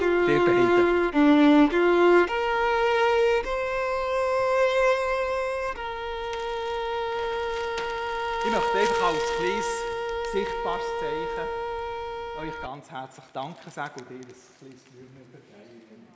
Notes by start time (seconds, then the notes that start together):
0.00 F4
1.12 D4
1.71 F4
2.27 A#4
3.44 C5
5.75 A#4